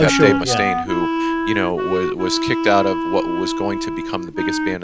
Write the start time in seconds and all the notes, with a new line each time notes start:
0.01 C#4
0.45 B3
0.86 E4
1.74 F#4
2.15 E4
4.33 D#4